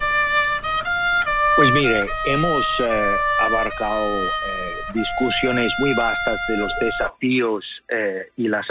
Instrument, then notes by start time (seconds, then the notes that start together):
oboe
0.00 D5
0.62 D#5
0.84 F5
1.25 D5
1.83 F5
2.06 D#5
2.89 D5
3.69 D#5
4.96 F5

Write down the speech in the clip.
Pues mire, hemos eh, abarcado eh, discusiones muy vastas de los desafíos eh, y las